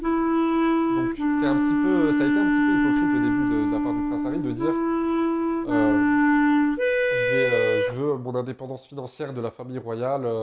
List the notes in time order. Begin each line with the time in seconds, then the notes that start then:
0.00 E4
1.17 D4
4.56 E4
5.66 D4
6.77 B4